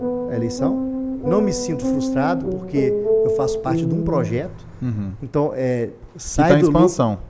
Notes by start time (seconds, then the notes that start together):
0.00 B3
0.58 C4
1.23 B3
1.82 C4
2.44 F#3
2.74 G#3
3.03 A3
3.65 E3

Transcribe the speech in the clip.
a eleição. Não me sinto frustrado, porque eu faço parte de um projeto. Uhum. Então, é, Que sai tá em do Lu- expansão.